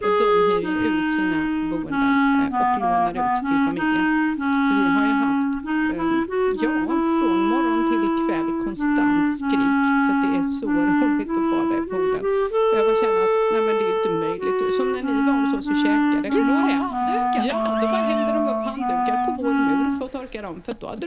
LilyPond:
\new Staff \with { instrumentName = "clarinet" } { \time 4/4 \tempo 4 = 96 gis'4 dis'2 cis'4 | b8 ais8 b8 cis'8 dis'4 cis'4~ | cis'4 dis'8 e'8 fis'8 dis'8 e'4~ | e'2 d'4 cis'4~ |
cis'4 d'4 e'4 fis'8 g'8 | a'2. fis'4 | cis'4 d'4 cis'4 b4 | a2 b4 cis'4 | }